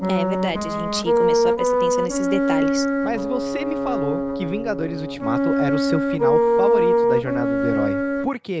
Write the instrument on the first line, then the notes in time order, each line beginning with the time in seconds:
bassoon
0.00 F#3
0.53 G#3
1.04 A#3
1.56 B3
2.07 C#4
3.13 C#3
5.18 C#4
6.18 A#3
7.23 C#4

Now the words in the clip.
É verdade, a gente começou a prestar atenção nesses detalhes. Mas você me falou que Vingadores Ultimato era o seu final favorito da jornada do herói. Por quê?